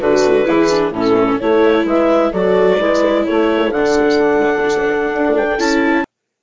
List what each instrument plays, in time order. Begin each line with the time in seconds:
0.00 bassoon D3, viola F#4, horn A4, clarinet B4
0.45 bassoon E3, viola E4, horn G#4
0.69 viola D4
0.90 bassoon A2, viola C#4, horn E4
0.96 clarinet A4
1.39 bassoon A3, viola E4, horn A4, clarinet C#5
1.84 bassoon G#3, horn B4, clarinet E5
2.31 bassoon F#3, viola F#4, horn A4, clarinet D5
2.78 bassoon G#3, viola E4, horn B4
3.25 bassoon A3, horn A4, clarinet C#5
3.70 bassoon D3, viola D4, clarinet F#5
5.13 bassoon D4
5.36 clarinet G5
5.58 bassoon C#4, viola E4, clarinet A5